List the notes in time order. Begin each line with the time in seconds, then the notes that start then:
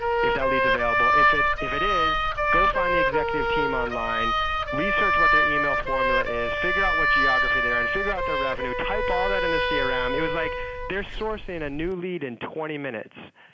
0.00 A#4
0.40 C5
0.78 D5
1.56 D#5
2.36 D5
2.73 C5
3.12 A#4
3.90 D#5
4.66 D5
5.85 C5
6.24 D5
8.16 C5
8.57 B4